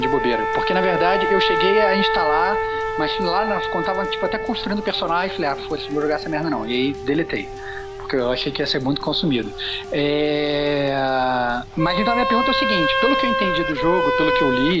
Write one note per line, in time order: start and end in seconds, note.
0.00 4.91 A4
4.91 11.78 G4
11.78 13.75 C5
13.75 14.74 B4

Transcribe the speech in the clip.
de bobeira. Porque, na verdade, eu cheguei a instalar, mas lá nós quando tava, tipo, até construindo o personagem, falei, ah, foda-se, não vou jogar essa merda não. E aí, deletei. Porque eu achei que ia ser muito consumido. É... Mas então a minha pergunta é o seguinte: pelo que eu entendi do jogo, pelo que eu li